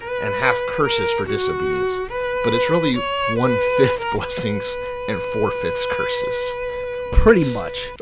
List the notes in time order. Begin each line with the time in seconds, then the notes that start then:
0.00 B4
0.83 A#4
1.26 F#4
2.08 B4
2.94 C#5
3.35 B4
3.97 A#4
4.19 B4